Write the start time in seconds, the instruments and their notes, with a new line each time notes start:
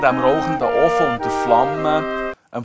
0.00 bassoon C4, clarinet D#4, oboe D#5, flute G#5
0.34 flute G5
0.59 bassoon A#3, clarinet A#4, oboe D5, flute F5
1.17 bassoon D#4, clarinet G4, oboe A#4, flute G5
1.47 flute F5
1.74 bassoon C4, oboe C5, flute D#5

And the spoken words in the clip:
dem rauchenden Ofen und der Flamme am